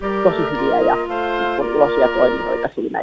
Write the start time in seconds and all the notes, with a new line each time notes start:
0.00 G3 G4 A#4 D5
0.27 A3
0.52 A#3 F4
0.79 D#5
1.07 A3 C5 F5
1.59 A#3 A#4 D5